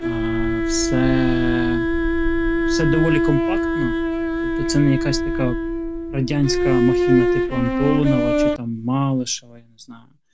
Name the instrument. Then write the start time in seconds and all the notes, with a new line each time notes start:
viola
0.00 E4
6.43 F4
7.49 C4
8.04 D4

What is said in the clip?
все, все доволі компактно. Тобто, це не якась така радянська махіна типу Антонова чи там Малишева, я не знаю.